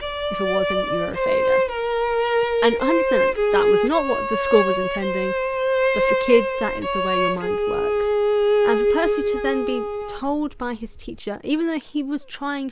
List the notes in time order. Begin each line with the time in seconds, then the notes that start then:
0.00 D5
1.14 C5
1.68 A#4
2.79 C5
3.35 G#4
3.91 C#5
5.01 C5
6.81 C#5
7.41 G#4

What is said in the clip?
If it wasn't, you were a failure. And 100% that was not what the school was intending, but for kids, that is the way your mind works. And for Percy to then be told by his teacher, even though he was trying